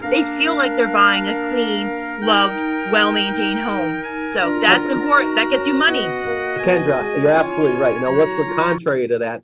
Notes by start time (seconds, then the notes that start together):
0.00 A#3 D4 A#4 F5
2.21 D#4 G5
4.03 G#5
4.39 D4 F4 A#5
5.12 D#4 F#4
5.50 C#4
5.85 B3 D#5 F#5
6.24 A#3
6.58 B3 G#5
6.96 G#3
7.31 C#4 F4 C#5
8.05 F#3 F#4 A#5
8.43 F4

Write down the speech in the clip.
They feel like they're buying a clean, loved, well maintained home. So that's important. That gets you money. Kendra, you're absolutely right. You know, what's the contrary to that?